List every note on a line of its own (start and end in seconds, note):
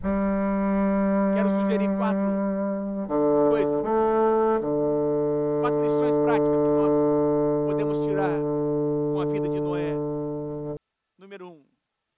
0.02 3.08 G3
3.08 3.83 D3
3.83 4.59 A3
4.60 10.76 D3